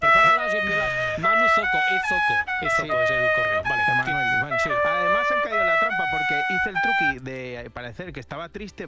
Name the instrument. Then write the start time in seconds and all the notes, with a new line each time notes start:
trumpet
0.01 E5
0.38 D#5
1.21 E5
1.62 F#5
2.03 G#5
2.46 F#5
2.64 E5
2.88 D#5
3.64 G#5
4.05 F#5
4.50 E5
4.68 D5
5.50 E5
5.89 F#5
6.73 G5